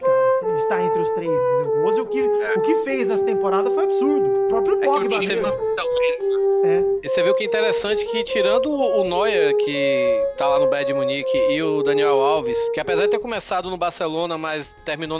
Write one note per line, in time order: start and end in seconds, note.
0.01 0.42 C5
0.42 1.24 A4
1.24 1.64 B4
1.64 2.06 A4
2.06 2.46 G#4
2.46 2.87 A4
2.89 5.37 G4
5.40 5.58 C5
5.58 5.79 A4
5.81 6.18 B4
6.18 7.01 G4
7.04 7.43 C5
7.43 7.85 A#4
7.86 8.06 G#4
8.06 8.26 A#4
8.28 8.69 C5
8.70 9.11 C#5
9.12 9.71 G#4
9.71 10.33 C#5
10.36 10.77 C5
10.77 11.19 C#5
11.19 11.60 C5
11.60 12.40 G#4
12.40 12.81 A#4
12.84 13.25 G#4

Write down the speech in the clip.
cara, se estar entre os três, entendeu? O Ozil, o que, É. o que fez nessa temporada foi absurdo. O próprio É que Pogba o time não mesmo. tá tão bem? É. E você viu que é interessante que, tirando o Neuer, que tá lá no Bayern de Munique, e o Daniel Alves, que apesar de ter começado no Barcelona, mas terminou